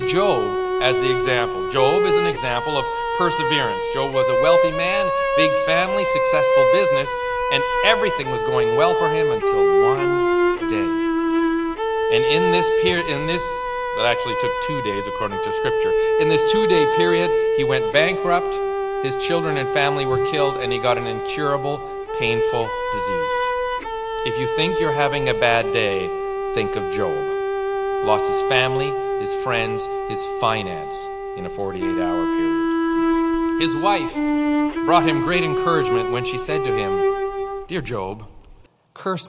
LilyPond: \new Staff \with { instrumentName = "violin" } { \time 4/4 \tempo 4 = 51 fis'4. gis'8 ais'4. c''8 | cis''4 c''4 b'4 a'4 | g'8 f'8 e'4 a'4 b'4~ | b'4 a'2~ a'16 g'8.~ |
g'2~ g'8. a'8 b'8.~ | b'16 a'4. g'2~ g'16~ | g'2. e'4~ | e'4 d'8 e'8 fis'4 g'4 | }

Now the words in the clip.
Job as the example. Job is an example of perseverance. Job was a wealthy man, big family, successful business, and everything was going well for him until one day. And in this period, in this, that actually took two days according to scripture. In this two day period, he went bankrupt his children and family were killed, and he got an incurable, painful disease. If you think you're having a bad day, think of Job. Lost his family, his friends, his finance in a 48 hour period. His wife brought him great encouragement when she said to him, Dear Job, curse